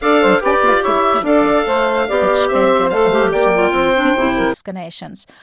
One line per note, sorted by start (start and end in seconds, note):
0.01 0.39 D4
0.01 0.42 A4
0.01 0.21 D5
0.01 0.42 F5
0.21 0.41 C5
0.39 0.60 G4
0.39 1.24 G4
0.39 0.80 B4
0.39 0.83 D5
0.63 0.83 F4
0.80 1.23 E4
0.80 1.22 C#5
0.80 1.25 E5
1.23 1.64 D4
1.23 2.07 A4
1.23 1.65 D5
1.23 2.47 F5
1.65 2.08 A3
1.65 2.07 C5
2.07 2.50 B3
2.07 2.91 G4
2.07 2.48 D5
2.47 2.91 C4
2.47 3.30 C5
2.47 2.89 E5
2.89 3.32 A3
2.89 3.11 A4
2.89 3.30 F5
3.11 3.53 G4
3.30 3.71 A#3
3.30 3.71 D5
3.30 4.54 G5
3.54 3.95 F4
3.71 4.13 C4
3.71 4.35 C5
3.95 4.16 D4
4.15 4.54 C3
4.15 4.54 E4
4.35 4.54 A#4